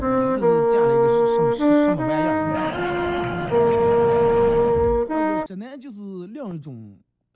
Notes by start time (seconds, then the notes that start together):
0.00 C4
0.40 A#3
1.57 D4
1.97 D#4
2.73 F4
3.50 A#3
5.08 D#4